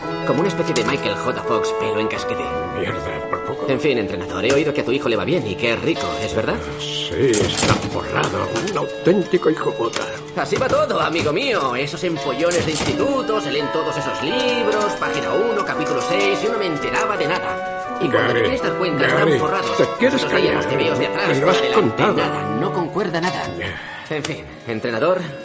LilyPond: <<
  \new Staff \with { instrumentName = "trumpet" } { \time 4/4 \tempo 4 = 84 b'2 cis''4 d''4 | e''4 fis''2.~ | fis''1~ | fis''1~ |
fis''2~ fis''8 g''8 a''4 | g''4 fis''4 d''4 e''4 | fis''4 d''4 e''4 cis''4 | b'4 e''2 d''4 | }
  \new Staff \with { instrumentName = "horn" } { \time 4/4 gis'2 a'4 b'4 | a'1~ | a'1~ | a'1~ |
a'1 | b'4 cis''4 b'4 ais'8 b'8 | cis''4 b'2 ais'4 | fis'4 b'4 a'2 | }
  \new Staff \with { instrumentName = "trombone" } { \time 4/4 e'2. fis'4 | e'4 d'2.~ | d'1~ | d'1~ |
d'2. e'4 | d'4 cis'4 fis'4 g'4 | fis'2 g'4 fis'8 e'8 | d'2 cis'4 fis'4 | }
  \new Staff \with { instrumentName = "tuba" } { \time 4/4 e2 a4 b4 | cis'4 d'2 d4~ | d1~ | d1~ |
d2 d'4 cis'4 | b4 ais4 b8 d'8 cis'8 b8 | ais8 fis8 b4 e4 fis4 | b8 a8 g4 a4 d4 | }
>>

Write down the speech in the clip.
Como una especie de Michael J. Fox, pelo en casquete. Mierda, por poco. En fin, entrenador, he oído que a tu hijo le va bien y que es rico, ¿es verdad? Sí, está forrado. Un auténtico hijo puta. Así va todo, amigo mío. Esos empollones de instituto, se leen todos esos libros, página 1, capítulo 6, yo no me enteraba de nada. Y cuando te quieres dar cuenta, Gary, están forrados. te quieres Nosotros veíamos callar, tebeos de me- atrás, me lo por has contado. nada, no concuerda nada. En fin, entrenador,